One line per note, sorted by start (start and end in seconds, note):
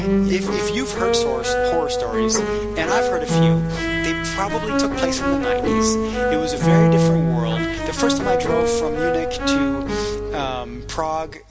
0.00 0.47 G3
0.49 0.96 G#3
0.97 1.42 A#3
1.42 2.12 B3
2.12 2.35 A3
2.37 2.84 G#3
2.85 3.29 B3
3.29 3.75 E3
3.76 4.46 E4
4.47 4.67 D#4
4.67 4.91 C#4
4.94 5.18 C4
5.20 5.40 C#4
5.40 5.64 B3
5.66 6.13 A3
6.13 6.60 B3
6.61 7.54 E3
7.55 7.77 E4
7.77 7.96 D#4
7.96 8.19 C#4
8.22 8.45 B3
8.48 8.94 A#3
8.94 9.39 B3
9.39 9.85 C#4
9.87 10.34 G#3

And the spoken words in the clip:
if if you've heard source, horror stories, and I've heard a few, they probably took place in the 90s. It was a very different world. The first time I drove from Munich to um, Prague